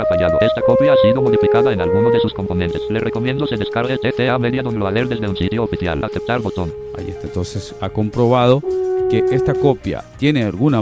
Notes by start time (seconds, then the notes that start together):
0.00 D#5
0.59 C5
1.16 G#4
1.76 A#4
2.31 G#4
8.62 F#4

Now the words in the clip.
ha fallado. Esta copia ha sido modificada en algunos de sus componentes. Le recomiendo se descargue TCA Media Downloader desde un sitio oficial. Aceptar botón. Ahí está. Entonces ha comprobado que esta copia tiene alguna